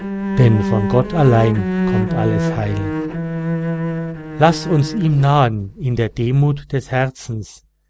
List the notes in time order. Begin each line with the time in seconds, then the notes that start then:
0.00 G3
1.03 G#3
1.57 F#3
2.07 E3
2.57 D#3
3.13 E3
4.14 D#3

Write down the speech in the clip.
Denn von Gott allein kommt alles Heil. Lass uns ihm nahen in der Demut des Herzens.